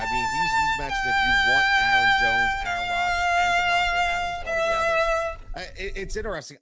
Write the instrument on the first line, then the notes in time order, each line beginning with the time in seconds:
violin
0.00 A5
0.88 G5
2.64 F5
4.46 E5